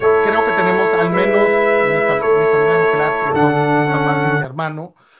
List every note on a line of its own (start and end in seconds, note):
0.00 1.10 A3
0.00 3.34 E4
0.00 1.12 A4
0.00 1.11 C#5
1.10 2.20 G#3
1.10 2.21 B4
1.10 2.21 E5
2.20 3.31 A3
2.20 4.43 A4
2.20 3.32 C#5
3.33 4.44 D3
3.33 3.86 D4
3.33 4.45 F#5
3.86 4.42 C#4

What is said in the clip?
creo que tenemos al menos mi, familia nuclear, que son mis papás y mi hermano,